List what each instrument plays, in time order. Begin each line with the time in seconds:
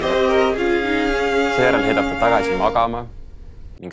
0.00 cello C4, viola G4, violin C5 D#5
0.28 violin A#4
0.53 cello C#4, viola F4, violin G#4 F5
0.83 viola D#4
1.10 viola C#4
2.19 cello A#3, violin A#4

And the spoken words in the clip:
ja vett. seejärel heidab ta tagasi magama ning